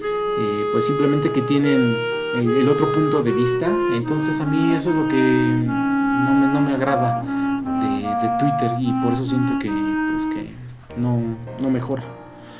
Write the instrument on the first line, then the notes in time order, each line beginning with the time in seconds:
clarinet
0.00 G#4
1.62 A#4
2.44 G#4
3.24 F#4
3.62 F4
4.01 D#4
4.40 C#4
4.84 D#4
5.63 C#4
6.82 A#3
7.22 C#4
7.61 C4
8.00 A#3
8.80 C4
9.24 C#4
9.63 D#4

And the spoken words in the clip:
eh, pues simplemente que tienen eh, el otro punto de vista. Entonces a mí eso es lo que no me, no me agrada de, de Twitter y por eso siento que pues que no, no mejora